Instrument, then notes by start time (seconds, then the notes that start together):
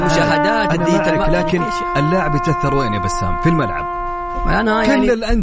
trombone
0.00 D4
0.77 D#4
1.58 F4
4.68 D#4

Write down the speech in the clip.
المشاهدات أنا ال digital معك لكن. اللاعب يتأثر وين يا بسام؟ في الملعب أنا كل يعني الأندية.